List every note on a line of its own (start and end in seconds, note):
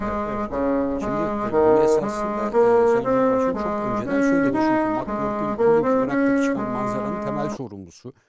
0.00 0.48 G#3
0.50 1.00 C#3
1.00 1.51 G#3
1.51 2.01 D#3
2.01 2.51 G#3
2.52 3.02 A#3
3.03 3.53 C4
3.53 4.04 G#3
4.04 4.52 C#4
4.52 5.03 D#4
5.06 5.57 G#3
5.57 5.82 A#3
5.82 6.07 C4
6.07 6.56 C#4
6.56 7.57 G#3